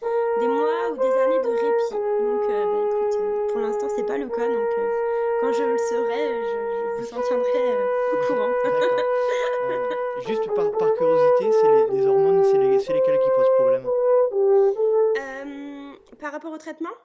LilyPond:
\new Staff \with { instrumentName = "horn" } { \time 4/4 \tempo 4 = 126 ais'2 c''4 ais'4 | gis'1~ | gis'4 ais'2.~ | ais'2. b'4~ |
b'1~ | b'4. a'8 gis'8 a'8 b'4 | a'4 g'2 c''4~ | c''4 b'4 g'4 a'4 | }